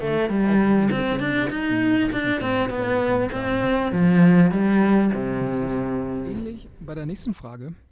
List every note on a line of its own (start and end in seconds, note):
0.00 0.29 A3
0.29 0.89 G3
0.91 1.19 C4
1.19 1.49 D4
1.49 2.09 D#4
2.12 2.41 D4
2.41 2.69 C4
2.69 3.29 B3
3.32 3.91 C4
3.91 4.51 F3
4.51 5.11 G3
5.13 6.33 C3